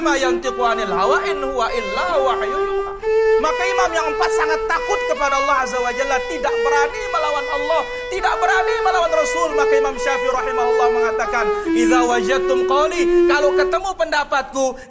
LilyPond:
\new Staff \with { instrumentName = "viola" } { \time 4/4 \tempo 4 = 139 e'8 f'8 g'2. | c''4 g'2 a'4 | b'4 a'2 b'4 | cis''4 b'2 ais'4 |
b'2. a'4~ | a'4 b'4 a'4 b'4 | a'2 gis'4 e'4 | fis'2 f'4 fis'4 | }